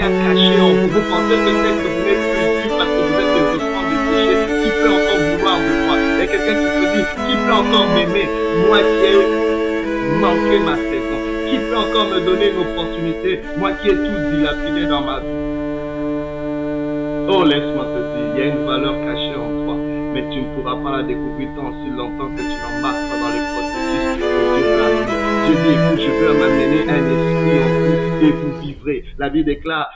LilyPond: <<
  \new Staff \with { instrumentName = "violin" } { \time 4/4 \tempo 4 = 67 cis''4 e''4 cis''4 d''4 | e''4 fis''4 g''4 fis''4 | e''8 d''8 cis''2 b'4 | cis''2. fis''4~ |
fis''1~ | fis''1~ | fis''4 a''2 d''4 | e''8 d''8 c''4 b'2 | }
  \new Staff \with { instrumentName = "violin" } { \time 4/4 a'4 b'4. a'4 gis'8 | a'1 | b'4 a'2 b'4 | a'1~ |
a'1~ | a'1~ | a'2. gis'8 a'8 | b'4 a'4 gis'2 | }
  \new Staff \with { instrumentName = "viola" } { \time 4/4 fis'4 e'2 d'4 | cis'4 d'4 e'4 d'4 | b4 e'2.~ | e'2. d'4~ |
d'1~ | d'1~ | d'2~ d'8 e'8 f'4 | e'1 | }
  \new Staff \with { instrumentName = "cello" } { \time 4/4 fis4 gis4 a4 b4 | a4 d'4 cis'4 d'4 | gis4 a2 gis4 | a2. d'4~ |
d'4 d2.~ | d1~ | d4 d'4. c'8 b8 a8 | gis8 e8 a4 e2 | }
>>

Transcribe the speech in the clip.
a cachée en vous. Vous pensez peut-être que vous n'êtes plus utile parce que vous êtes des ossements desséchés. Qui peut encore vouloir de moi? Il y a quelqu'un qui se dit, qui peut encore m'aimer? Moi qui ai manqué ma saison. Qui peut encore me donner une opportunité? Moi qui ai tout dilapidé dans ma vie. Oh, laisse-moi te dire, il y a une valeur cachée en toi, mais tu ne pourras pas la découvrir tant si longtemps que tu n'embarques pas dans les processus que Dieu veut amener. Dieu dit, écoute, je veux m'amener un esprit en vous et vous vivrez. La Bible déclare,